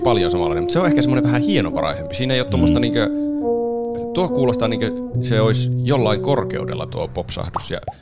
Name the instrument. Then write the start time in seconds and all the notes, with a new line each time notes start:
tuba
0.00 F4
0.82 D4
1.70 C#4
2.58 D4
3.41 A#3
4.27 B3
5.13 B2
5.98 F#3